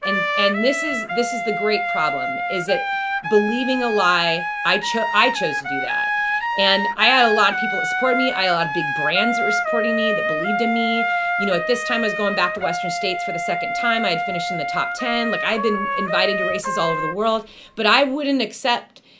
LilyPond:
\new Staff \with { instrumentName = "trumpet" } { \time 4/4 \tempo 4 = 112 d''4 e''4 f''2~ | f''4 g''4 gis''2~ | gis''4 ais''4 gis''8 fis''8 gis''4 | ais''4 gis''4 fis''4 f''8 fis''8 |
gis''4 f''4 dis''4. f''8~ | f''4. dis''2 f''8~ | f''1 | dis''4 cis''4 dis''4 c''4 | }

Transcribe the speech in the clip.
And and this is this is the great problem is that believing a lie, I chose I chose to do that. And I had a lot of people that supported me. I had a lot of big brands that were supporting me, that believed in me. You know, at this time, I was going back to Western States for the second time. I had finished in the top 10. Like, I'd been invited to races all over the world, but I wouldn't accept